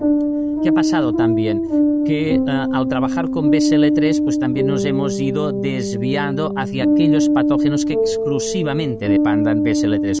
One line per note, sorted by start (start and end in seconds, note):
0.00 0.56 D4
0.56 1.13 D#4
1.13 1.69 E4
1.69 2.26 D4
2.29 3.41 C4
3.41 4.54 D4
4.54 6.79 G3
6.79 7.90 D4
7.90 9.03 A3
9.05 10.18 D4